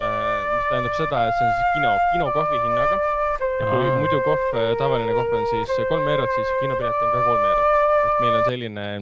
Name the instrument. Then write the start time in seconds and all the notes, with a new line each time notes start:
flute
0.00 D5
1.14 F5
2.24 D5
3.39 C5
4.52 A#4
5.67 C5
6.80 D5